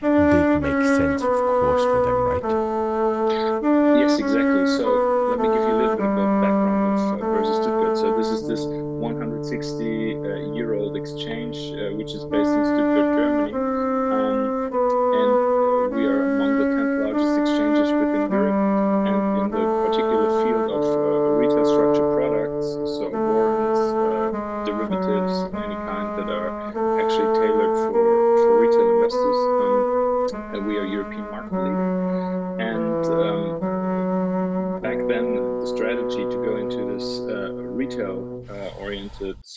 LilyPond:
\new Staff \with { instrumentName = "bassoon" } { \time 4/4 \tempo 4 = 50 d'8 cis'8 b4 a4 d'8 cis'8 | b8 a8 g4 a4 d4~ | d2~ d16 d'4 c'8.~ | c'16 b4 cis'4 d'4 g8.~ |
g16 a4 d2 a8.~ | a16 gis8 fis8 gis4 a4 ais8.~ | ais16 b4 gis4 fis4 e8. | fis4 b,2. | }